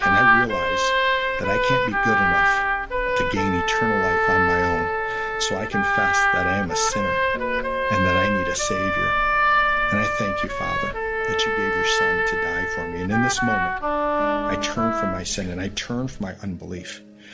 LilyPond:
\new Staff \with { instrumentName = "oboe" } { \time 4/4 \tempo 4 = 126 g'4 c''2 b'4 | g'2 b'4 a'4~ | a'1 | g'2 a'8 c''4 b'8 |
c''2 d''2~ | d''2 cis''4 a'4~ | a'2.~ a'8 g'8 | fis'4 d'2 e'4 | }